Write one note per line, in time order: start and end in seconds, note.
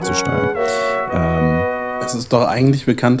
0.00 0.27 F#3
0.00 0.56 C#4
0.00 0.28 A#4
0.00 0.54 F#5
0.30 0.54 G#3
0.30 0.53 B4
0.53 1.08 A#3
0.53 2.19 F#4
0.53 1.06 C#5
0.53 1.08 E5
1.06 2.18 B3
1.06 2.14 B4
1.06 2.17 D#5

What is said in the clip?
zu steuern. Ähm, es ist doch eigentlich bekannt,